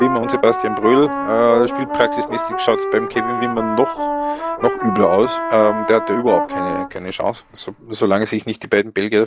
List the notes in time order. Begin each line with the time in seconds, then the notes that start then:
0.00 F4
0.23 C#4
0.44 F#4
0.82 F4
1.05 C#4
1.46 B3
1.66 C#4
1.87 D4
2.31 E4
2.51 F#4
2.69 G4
3.15 F#4
3.58 E4
3.96 D4
4.38 E4
4.60 G4
4.79 F#4
5.22 E4
6.27 D4
6.48 C#4